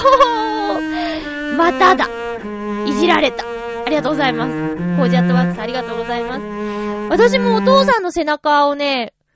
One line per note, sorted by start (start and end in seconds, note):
0.00 1.18 D#4
1.22 1.61 D4
1.61 1.99 C4
1.99 2.38 A#3
2.42 3.20 G#3
3.20 3.98 A#3
3.98 4.77 D#3
4.77 5.55 F3
5.55 6.33 A#3
6.33 7.12 G#3
7.13 7.92 G3